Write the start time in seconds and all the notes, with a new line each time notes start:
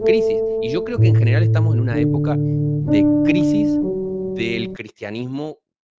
0.00 A3
0.96 A2
1.91 D3
2.87 D4
3.81 F#3